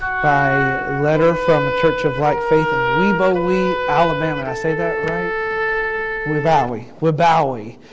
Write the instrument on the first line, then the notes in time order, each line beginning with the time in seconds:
oboe
0.00 F#4
1.13 B4
2.23 A#4
3.34 B4
4.45 A4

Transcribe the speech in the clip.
by letter from a church of like faith in Webowie, Alabama. Did I say that right? Webowie, Webowie,